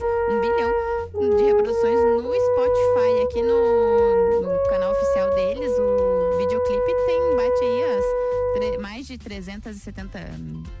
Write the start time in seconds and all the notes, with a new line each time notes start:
0.00 A#4
1.14 G#4
1.66 A#4
2.23 B4
3.33 A#4
4.43 C#5
5.56 B4